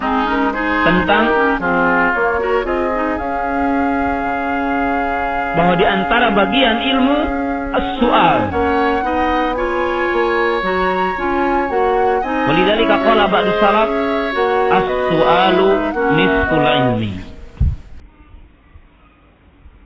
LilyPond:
<<
  \new Staff \with { instrumentName = "flute" } { \time 4/4 \tempo 4 = 113 gis'8 ais'8 c''4 ais'4 gis'4 | cis''4 dis''4 f''2~ | f''1~ | f''2~ f''8 fis''8 gis''4 |
fis''2 gis''2 | ais''4 gis''4 fis''4 gis''4 | e''4 dis''4 e''4 fis''4 | dis''4 e''4 fis''8 e''8 dis''4 | }
  \new Staff \with { instrumentName = "oboe" } { \time 4/4 dis'4 gis'4 g'4 f'4~ | f'8 ais'8 gis'2.~ | gis'1~ | gis'1 |
cis''4 dis''4 cis''2~ | cis''2. dis''4 | cis''4 c''4 cis''2 | b'2 fis'2 | }
  \new Staff \with { instrumentName = "clarinet" } { \time 4/4 c'8 cis'8 dis'4. cis'8 c'4 | ais8 fis'8 f'8 dis'8 cis'2~ | cis'1~ | cis'2. dis'4 |
cis'4 dis'4 f'2 | fis'4 f'4 fis'4 dis'4 | e'8 fis'8 gis'2 fis'4~ | fis'4 e'8 dis'8 cis'4 b4 | }
  \new Staff \with { instrumentName = "bassoon" } { \time 4/4 gis2 dis4 f4 | ais4 c'4 cis'2 | cis1~ | cis4 cis'2 c'4 |
ais4 b2 ais4 | fis4 cis'4 ais4 c'4 | cis'4 gis4 cis'4 ais4 | b4 gis4 ais4 b4 | }
>>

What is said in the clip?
tentang bahwa di antara bagian ilmu as-su'al. Walidhalika qala ba'du salaf as-su'alu nisful ilmi.